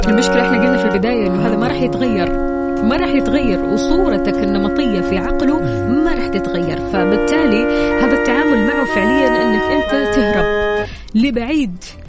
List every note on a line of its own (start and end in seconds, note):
0.00 0.98 F#3
0.00 1.00 C#4
0.00 1.02 A#4
0.00 1.01 F#5
1.00 1.98 C#3
1.00 8.85 F4
1.00 6.92 C#5
1.00 7.89 G#5
2.00 6.92 C#4
6.92 8.87 D4
6.92 8.88 A#4
7.89 9.86 A#5
8.85 9.85 D#4
8.85 9.84 F#4
8.85 10.84 D#5
9.85 10.84 G#3
9.85 10.85 G#4
9.85 10.85 G#5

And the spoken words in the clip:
المشكلة إحنا قلنا في البداية إنه هذا ما راح يتغير. ما راح يتغير وصورتك النمطية في عقله ما راح تتغير. فبالتالي هذا التعامل معه فعليا إنك أنت تهرب لبعيد